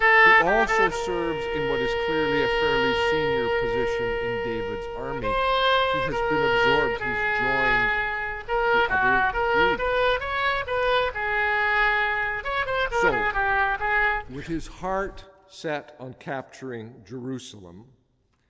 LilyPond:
\new Staff \with { instrumentName = "oboe" } { \time 4/4 \tempo 4 = 135 a'4 g'8 a'8 ais'2~ | ais'1~ | ais'2.~ ais'8. c''16~ | c''4.~ c''16 ais'2 gis'16~ |
gis'2. ais'4 | fis'4 ais'4 b'4 cis''4 | b'4 gis'2. | cis''8 c''8 ais'8 gis'8 g'4 gis'4 | }